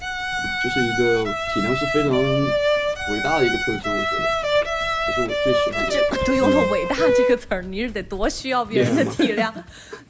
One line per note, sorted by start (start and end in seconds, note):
0.00 1.24 F#5
1.24 2.09 E5
2.12 2.95 D5
2.95 3.80 F#5
3.83 4.43 E5
4.43 4.64 D5
4.64 5.28 E5
5.29 5.71 D5
5.72 5.90 E5
5.90 6.11 D5
6.13 6.96 C5
6.96 7.38 B4